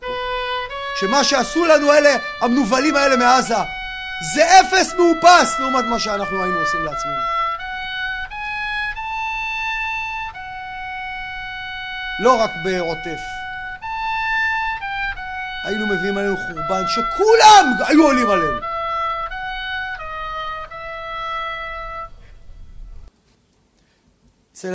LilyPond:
\new Staff \with { instrumentName = "oboe" } { \time 4/4 \tempo 4 = 87 b'4 cis''4 d''2 | e''4 fis''2 e''4~ | e''4 d''4 e''4 fis''4 | gis''4 a''2 fis''4~ |
fis''1 | a''4. g''8 fis''2 | e''4 fis''4 d''4 e''4 | fis''4 dis''4 e''2 | }